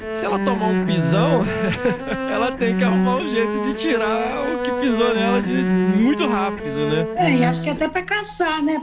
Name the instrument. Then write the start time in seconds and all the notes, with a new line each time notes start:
cello
0.00 A3
0.30 G3
0.59 F#3
0.86 E3
1.44 A3
1.75 B3
1.99 C4
2.60 F#3
3.17 G#3
3.75 A3
4.30 B3
4.87 A3
5.14 G3
5.44 F#3
6.00 G#3
6.58 A3
7.18 E3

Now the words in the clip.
Se ela tomar um pisão, ela tem que arrumar um jeito de tirar o que pisou nela de muito rápido, né? É, e acho que até para caçar, né?